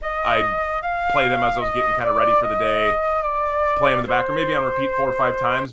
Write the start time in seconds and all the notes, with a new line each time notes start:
0.01 D#5
0.82 F5
1.60 D#5
2.03 D5
2.42 D#5
3.22 D5
4.07 C5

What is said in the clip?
i'd play them as i was getting kind of ready for the day play them in the back or maybe on repeat four or five times.